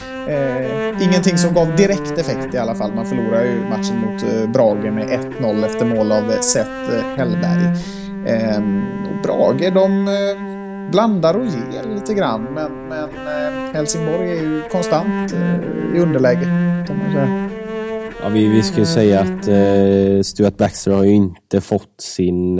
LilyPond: \new Staff \with { instrumentName = "cello" } { \time 4/4 \tempo 4 = 96 c'8 b8 a8 g8 f8 e8 d8 c8 | g2.~ g8 c8~ | c8 a4 b4 c'4 f8~ | f8 g2.~ g8~ |
g2 c2~ | c4 c'4 a4 ais8 a8 | g8 f8 dis4 f4 g4 | a4 ais8 g8 e8 fis8 g4 | }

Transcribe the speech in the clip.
Eh, ingenting som gav direkt effekt i alla fall. Man förlorar ju matchen mot eh, Brage med 1-0 efter mål av eh, Seth eh, Hellberg. Eh, och Brage, de blandar och ger lite grann. Men, men eh, Helsingborg är ju konstant eh, i underläge, man ju säga. Ja, vi, vi ska ju säga att eh, Stuart Baxter har ju inte fått sin